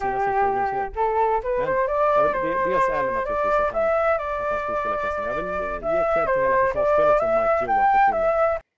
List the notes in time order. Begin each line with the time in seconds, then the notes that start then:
0.00 G4
0.95 A4
1.43 B4
1.65 C5
1.87 D5
2.33 C5
3.25 D5
3.73 E5
4.17 D5
5.82 E5
6.26 C5
6.74 D5
7.19 E5
7.67 G5
8.12 E5